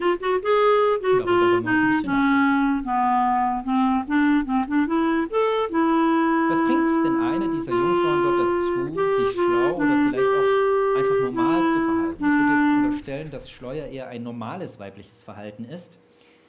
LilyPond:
\new Staff \with { instrumentName = "clarinet" } { \time 4/4 \tempo 4 = 148 f'8 fis'8 gis'4. fis'8 f'4 | dis'4 cis'2 b4~ | b4 c'4 d'4 c'8 d'8 | e'4 a'4 e'2~ |
e'2. f'4~ | f'2 g'4 f'4 | d'4 g'2. | e'2 d'2 | }